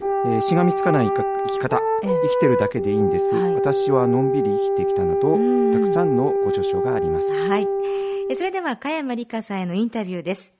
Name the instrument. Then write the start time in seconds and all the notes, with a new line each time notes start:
horn
0.00 G4
1.69 A4
2.05 B4
2.75 G4